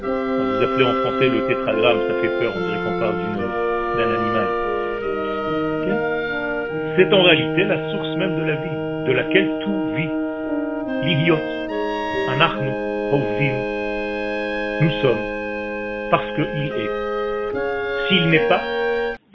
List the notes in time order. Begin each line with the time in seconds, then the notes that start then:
0.00 C4 G4 E5
1.70 A3 F4 F5
2.51 F3 F4 A4
3.37 A#3 A#4 D5
4.62 G#3
5.01 G3 D#4 D#5
5.47 D#3
5.86 A#3 F5
6.26 D4
6.68 D#3 D#4 G5
9.19 D#4
10.47 D4
10.85 C4 C5
11.27 A#3
11.67 G#3 C#5 A#5
12.12 G3
12.50 G#3 C5 G#5
16.69 G#4 D#5
17.53 C#4 C#5 F5
18.34 A#3 A#4 G5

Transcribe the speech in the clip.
Vous appelez en français le tétragramme, ça fait peur, on dirait qu'on parle d'un animal. C'est en réalité la source même de la vie, de laquelle tout vit. L'idiot, anachnu, hovim, nous sommes, parce qu'il est. S'il n'est pas, il